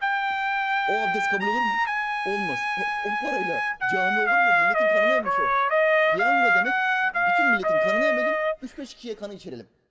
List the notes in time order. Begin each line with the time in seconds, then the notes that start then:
0.00 G5
1.40 A#5
1.86 G#5
3.80 F#5
4.26 F5
4.74 D#5
5.24 C#5
5.69 D#5
6.18 F5
6.64 F#5
7.14 F5
7.63 D#5